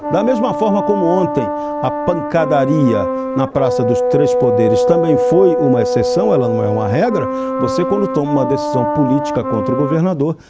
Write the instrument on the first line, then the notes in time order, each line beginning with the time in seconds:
trombone
0.00 D4
2.34 C4
3.51 B3
7.07 C4
8.23 D4
9.40 C4